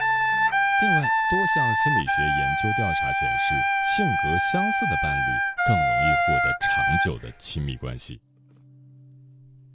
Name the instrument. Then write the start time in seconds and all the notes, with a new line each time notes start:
trumpet
0.00 A5
0.51 G5
1.02 A5
2.06 G5
5.56 F5
6.60 G5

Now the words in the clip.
另外，多项心理学研究调查显示，性格相似的伴侣更容易获得长久的亲密关系。